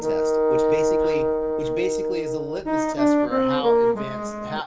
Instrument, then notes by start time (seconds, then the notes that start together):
bassoon
0.00 D#3
2.65 D#4
2.96 D4
3.29 C4
3.62 A#3
3.94 G#3